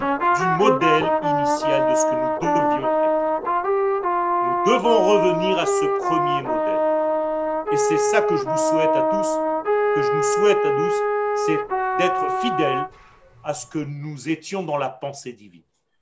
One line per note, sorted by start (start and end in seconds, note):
0.00 0.20 C#4
0.20 0.39 F4
0.39 0.59 F#4
0.60 0.80 C4
0.80 1.00 F4
1.03 1.22 D#4
1.22 1.60 D4
1.60 2.41 D#4
2.43 2.81 D4
2.81 3.42 D#4
3.45 3.64 F4
3.64 4.02 G4
4.02 4.82 F4
4.82 5.62 D#4
5.62 6.02 G4
6.02 6.42 F4
6.46 7.65 D#4
7.65 8.45 G#4
8.45 9.64 D#4
9.64 11.66 G#4
11.70 12.90 F#4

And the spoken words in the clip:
du modèle initial de ce que nous devions être. Nous devons revenir à ce premier modèle. Et c'est ça que je vous souhaite à tous, que je nous souhaite à tous, c'est d'être fidèles à ce que nous étions dans la pensée divine.